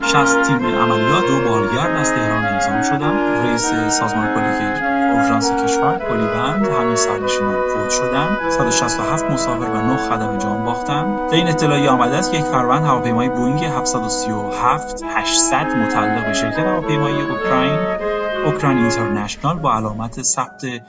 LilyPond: <<
  \new Staff \with { instrumentName = "flute" } { \time 4/4 \tempo 4 = 100 ais'4 c''4 cis''4 dis''4 | f''8 fis''8 gis''4 fis''2 | f''4 fis''4 e''2 | dis''2 gis''4 e''4 |
fis''1~ | fis''1~ | fis''4 gis''4. fis''8 e''8 dis''8 | cis''4 dis''2 cis''4 | }
  \new Staff \with { instrumentName = "oboe" } { \time 4/4 f'4 c''4. ais'8 gis'4~ | gis'4 ais'2 gis'4~ | gis'4 ais'4 b'4 cis''4 | b'1 |
cis''4 b'2.~ | b'1~ | b'2 gis'2 | cis''2 c''4 gis'4 | }
  \new Staff \with { instrumentName = "clarinet" } { \time 4/4 cis'4 f'2 dis'4 | cis'8 dis'8 f'4 dis'2 | cis'2 gis'4 fis'4~ | fis'2 e'2~ |
e'2 dis'2~ | dis'1~ | dis'4 e'4 dis'4 cis'8 dis'8 | e'4 a'4 gis'8 fis'8 f'4 | }
  \new Staff \with { instrumentName = "bassoon" } { \time 4/4 ais4 a4 ais4 c'4 | cis'4 d'4 dis'4 c'4 | cis'4 ais4 gis4 ais4 | b4 b,4 e4 gis4 |
a4 b2.~ | b1~ | b4 e'4 c'4 cis'8 b8 | a8 gis8 fis4 gis4 cis4 | }
>>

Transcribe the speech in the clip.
60 تیم عملیات دو بالگرد از تهران اعزام شدند. رئیس سازمان کلی اورژانس کشور کلیوند همه سرنشینان فوت شدند 167 مسافر و 9 خدم جان باختند در این اطلاعیه آمده است که یک فروند هواپیمای بوینگ 737 800 متعلق به شرکت هواپیمایی اوکراین اوکراین اینترنشنال با علامت ثبت